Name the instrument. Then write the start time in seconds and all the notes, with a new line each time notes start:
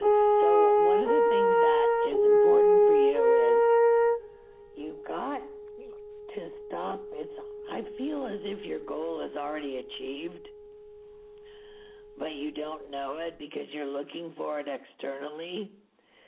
horn
0.01 G#4
1.05 A#4
2.12 G#4
3.14 A#4
4.20 G#4